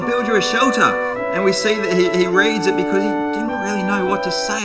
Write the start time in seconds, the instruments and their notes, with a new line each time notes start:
0.00 tuba B3, trombone F#4, horn B4, trumpet D5
1.15 tuba C#4, trombone E4, trumpet E5
1.71 horn A4
2.32 tuba D4, trombone D4, trumpet F#5
3.46 tuba B3, horn B4, trumpet G5
4.04 tuba C#4, trombone E4